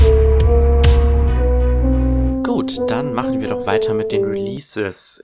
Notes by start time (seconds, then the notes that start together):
0.00 A3
0.45 A#3
1.37 B3
1.81 C4
2.76 B3
3.21 C4
3.44 B3
3.66 A3
4.10 G3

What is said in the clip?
Gut, dann machen wir doch weiter mit den Releases.